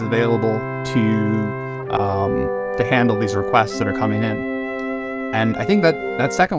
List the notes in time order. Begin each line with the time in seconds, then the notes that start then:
0.00 C3 E4 G4 C5
1.86 G3 B3 D5
3.69 C4 E5
5.53 G#3 G#4 F5
5.98 G3 A#4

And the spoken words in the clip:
available to um, to handle these requests that are coming in. And I think that that second